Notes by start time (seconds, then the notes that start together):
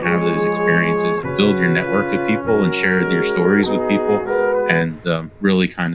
0.00 F3 G#3 G#4 C#5
1.22 C#3 C#4 F#4 B4
1.83 F4
2.44 F#3 F#4 A#4
3.04 G#3
3.64 B3 D#4 G#4
4.22 G#3 B3 A#4
4.54 B4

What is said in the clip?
have those experiences and build your network of people and share your stories with people and um, really kind